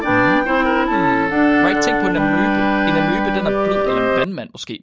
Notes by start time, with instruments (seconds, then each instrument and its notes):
0.00 bassoon B3, clarinet D4, oboe D5, flute G5
0.44 bassoon C4, clarinet E4, oboe C5
0.64 oboe A#4
0.85 bassoon C#4, oboe A4, flute A5
1.28 bassoon D4, clarinet D4, flute F#5
1.72 bassoon D3
2.14 bassoon G3, oboe B4, flute G5
3.43 clarinet G4, flute D5
3.83 bassoon C4, oboe C5, flute D#5